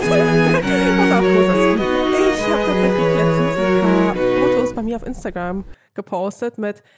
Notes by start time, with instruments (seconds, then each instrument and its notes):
0.00 cello E3, viola B3, violin G#4 G#5
0.61 cello F#3, viola C#4, violin A#4 F#5
1.17 viola F#4, violin C#5
1.51 viola E4, violin G#4
1.76 cello B3, violin F#4 D#5
1.82 viola D#4
2.09 cello A#3
2.37 cello G#3, viola G#4, violin B4
2.66 cello F#3
2.96 cello E3, violin C#5
3.55 cello F#3, viola F#4, violin A#4
3.82 viola E4
4.13 cello B2, viola D#4, violin F#4 B4